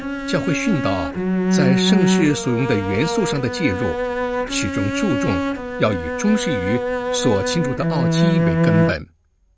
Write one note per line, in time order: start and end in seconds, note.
0.00 1.11 C#4
1.15 2.25 F#3
2.25 3.36 A#3
3.36 4.47 B3
4.47 5.55 C#4
5.55 7.77 B3
7.81 8.92 E3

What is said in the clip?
教会训导在圣事所用的元素上的介入，始终注重要以忠实于所庆祝的奥迹为根本。